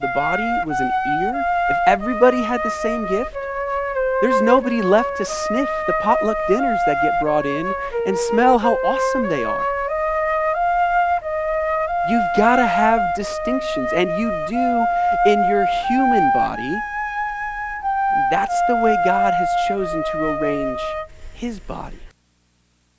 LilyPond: \new Staff \with { instrumentName = "flute" } { \time 4/4 \tempo 4 = 91 f''4 fis''4 f''4 dis''4~ | dis''4 cis''4 c''4 cis''4 | dis''2 f''4 cis''4 | ais'4 c''4 cis''4 dis''4 |
f''4 dis''4 f''2 | dis''2 f''2 | g''4 gis''2 g''4 | f''2 dis''2 | }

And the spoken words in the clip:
the body was an ear, if everybody had the same gift, there's nobody left to sniff the potluck dinners that get brought in and smell how awesome they are. You've got to have distinctions, and you do in your human body. And that's the way God has chosen to arrange his body.